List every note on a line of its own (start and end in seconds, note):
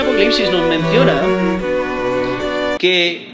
0.00 0.39 D4
0.00 0.80 F#4
0.00 0.39 A4
0.00 0.80 D5
0.39 0.77 B3
0.39 1.19 B4
0.77 1.17 E3
0.77 1.19 G4
0.77 1.59 C#5
1.19 1.60 F#3
1.19 1.39 F#4
1.19 1.59 A#4
1.39 1.59 E4
1.59 1.99 B3
1.59 2.77 D4
1.59 2.77 F#4
1.59 2.39 B4
1.99 2.39 B2
2.39 2.77 B3
2.39 2.77 D5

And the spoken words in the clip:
Apocalipsis nos menciona que